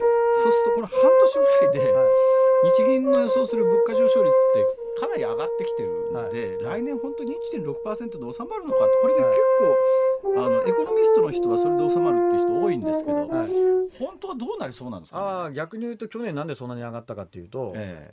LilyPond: \new Staff \with { instrumentName = "horn" } { \time 4/4 \tempo 4 = 138 ais'2 c''4 cis''4 | c''2. cis''8 c''8 | ais'4 c''2 ais'4~ | ais'1~ |
ais'1 | c''2.~ c''8 g'8 | c''8 ais'8 a'4 f'2~ | f'4. dis'8 d'8 e'8 fis'4 | }